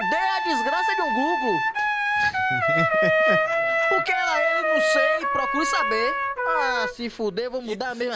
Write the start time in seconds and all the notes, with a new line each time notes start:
0.00 A5
1.74 G#5
2.33 F#5
2.61 E5
2.90 D#5
3.47 E5
4.06 F#5
4.34 E5
4.62 D#5
5.21 C#5
6.36 B4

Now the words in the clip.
Dê a desgraça de um Google. Porque ela, ele, não sei, procure saber. Ah, se fuder, vou mudar mesmo.